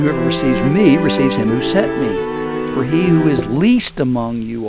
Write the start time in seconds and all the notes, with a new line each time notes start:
0.00 E3 E4 G4 C5
0.42 F#3
0.73 G3 D4 B4
1.45 C#3 E4 A4
2.14 D#3 B3 F#4
2.86 E3 E4 G4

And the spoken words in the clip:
whoever receives me receives him who sent me. For he who is least among you